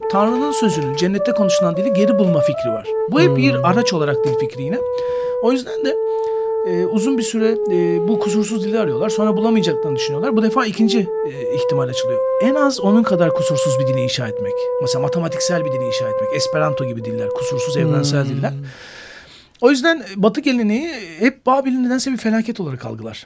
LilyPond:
\new Staff \with { instrumentName = "horn" } { \time 4/4 \tempo 4 = 106 a'2 d''4 cis''4 | d''8 e''8 a'8 b'8 cis''8 b'8 a'4 | b'2 a'2~ | a'4 gis'2 a'4~ |
a'2. g'8 a'8 | b'4 c''4. b'8 c''4~ | c''4 b'2 c''4~ | c''2 b'2 | }